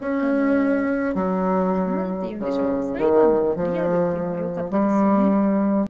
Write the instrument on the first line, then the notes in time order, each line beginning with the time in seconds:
bassoon
0.00 C#4
1.14 F#3
2.39 C#3
2.98 D#3
3.56 F3
4.70 G3